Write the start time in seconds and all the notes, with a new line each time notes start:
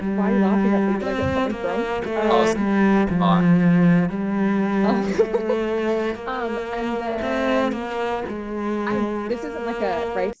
0.00 G3
1.01 C4
1.50 A#3
2.05 A3
2.55 G3
3.09 F3
4.09 G3
5.17 A3
6.15 A#3
7.21 C4
7.72 A#3
8.28 G#3
9.31 A#3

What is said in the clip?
why are you laughing at me? Did I get something wrong? Um, bye. Oh. um, and then I this isn't like a race